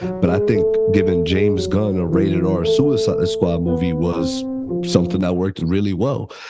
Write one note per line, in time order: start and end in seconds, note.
0.01 0.25 F#3
0.25 0.51 G#3
0.53 1.29 A3
1.29 1.55 G#3
1.55 2.07 F#3
2.10 2.61 E3
2.61 3.65 A3
3.65 4.15 B3
4.15 4.67 C4
4.69 5.21 F3